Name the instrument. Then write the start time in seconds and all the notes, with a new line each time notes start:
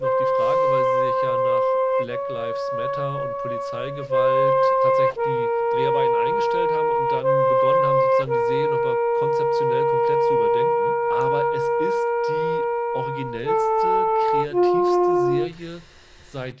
saxophone
0.00 C5
2.06 C#5
4.09 C5
5.15 A#4
7.21 C5
8.26 A#4
13.42 A4
14.48 F4